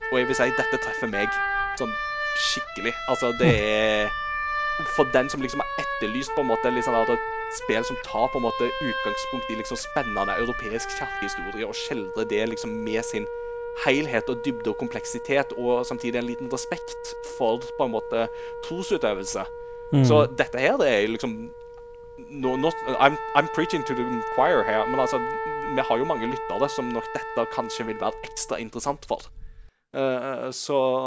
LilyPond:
\new Staff \with { instrumentName = "oboe" } { \time 4/4 \tempo 4 = 67 a'4~ a'16 g'8. d''4 e''4 | d''2 cis''4 a'4~ | a'8 b'8 c''2 d''4 | g'4 ais'2.~ |
ais'1~ | ais'1~ | ais'4 a'2.~ | a'1 | }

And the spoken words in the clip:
Og jeg vil si dette treffer meg sånn skikkelig. Altså, det er For den som liksom har etterlyst på en måte liksom et spill som tar på en måte utgangspunkt i liksom spennende europeisk kirkehistorie, og skjeldrer det liksom med sin helhet og dybde og kompleksitet, og samtidig en liten respekt for på en måte trosutøvelse. Mm. Så dette her det er liksom no, not, I'm, I'm preaching to the choir her, men altså, vi har jo mange lyttere som nok dette kanskje vil være ekstra interessant for. Eh, så